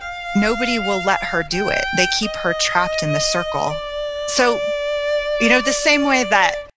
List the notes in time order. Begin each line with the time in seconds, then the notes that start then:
0.00 F5
1.51 G5
2.22 D#5
3.69 D5